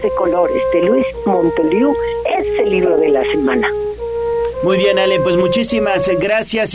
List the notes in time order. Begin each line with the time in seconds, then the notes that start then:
0.00 C5
1.13 A#4
2.27 G#4
3.98 A#4
4.53 C5
5.67 C#5